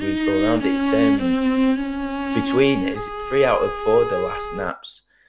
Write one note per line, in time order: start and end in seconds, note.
0.00 0.59 D#4
0.60 1.18 C#4
1.18 1.76 C4
1.76 2.93 C#4
2.95 4.69 G#4